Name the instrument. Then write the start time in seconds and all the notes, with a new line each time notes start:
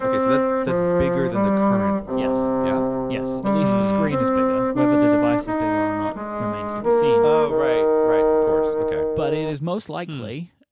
bassoon
0.00 C4
0.66 F3
1.33 G3
2.07 C3
3.42 G3
4.10 C4
4.74 D4
5.46 D#4
6.15 G#3
6.83 A#3
7.48 D#3